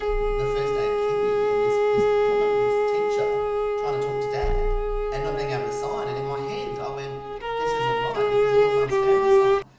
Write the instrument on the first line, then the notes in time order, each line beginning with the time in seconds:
violin
0.00 G#4
7.40 A#4
8.14 G#4
8.89 G4